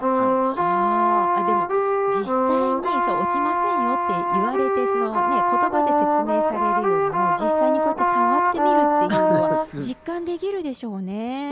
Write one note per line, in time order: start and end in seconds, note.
0.00 0.56 C4
0.56 1.69 F4
1.69 2.25 G4
2.25 2.82 C4
2.84 4.53 F4
4.53 5.10 G4
5.14 5.71 F4
5.71 6.25 D4
6.25 6.54 D#4
6.54 6.82 F4
6.82 7.11 G4
7.12 7.39 F4
7.39 7.96 D#4
7.98 8.55 F4
8.56 9.10 D4
9.10 9.67 D#4